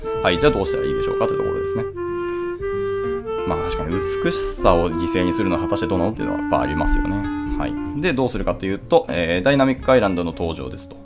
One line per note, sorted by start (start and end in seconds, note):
0.00 0.63 A4
0.63 1.93 G4
1.93 2.58 F4
2.58 3.22 G4
3.22 3.87 A4
3.89 4.54 G4
4.56 4.87 F4
4.87 6.14 E4
6.14 8.10 D4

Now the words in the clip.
はい、じゃあどうしたらいいでしょうかというところですね。まあ確かに美しさを犠牲にするのは果たしてどうなのっていうのはやっぱありますよね。はい。で、どうするかというと、えー、ダイナミックアイランドの登場ですと。